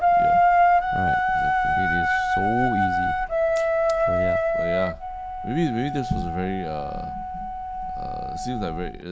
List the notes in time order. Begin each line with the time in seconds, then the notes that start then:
0.00 F5
0.80 F#5
3.28 E5
4.92 F#5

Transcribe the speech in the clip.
Yeah, Right. exactly. It is so easy. But yeah, But yeah, maybe maybe this was a very uh uh seems like very